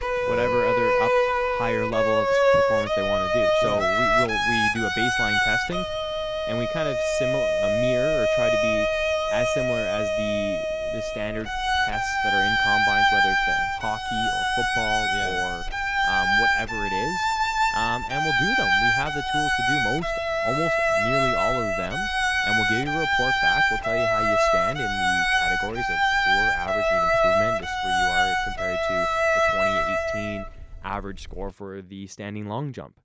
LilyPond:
\new Staff \with { instrumentName = "violin" } { \time 4/4 \tempo 4 = 63 b'2 cis''4 dis''4 | e''8 gis''8 fis''4 dis''2~ | dis''1 | fis''8 g''2 fis''4.~ |
fis''8 g''4 a''4. g''4 | fis''4 e''2 fis''4 | g''4 e''4 fis''4 g''4 | e''4 fis''4 e''2 | }